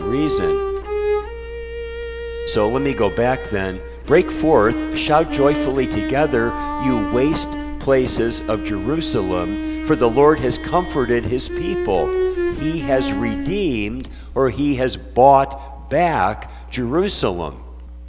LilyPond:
\new Staff \with { instrumentName = "viola" } { \time 4/4 \tempo 4 = 141 g'2 gis'4 ais'4~ | ais'1~ | ais'4. dis'2~ dis'8~ | dis'8 d'4 dis'4 d'4.~ |
d'2~ d'8 dis'4.~ | dis'1~ | dis'2. f'4 | fis'4 f'8 dis'8 cis'2 | }